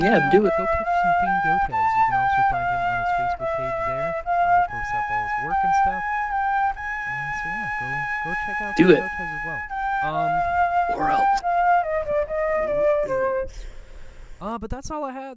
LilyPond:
\new Staff \with { instrumentName = "flute" } { \time 4/4 \tempo 4 = 142 g''4 e''4 f''4 g''4 | a''4 g''4 f''2 | e''2 f''4 gis''4~ | gis''4 g''4 gis''4 g''4 |
gis''1~ | gis''2. g''4 | f''2 g''4 f''4 | dis''8 d''8 dis''4 d''4 c''4 | }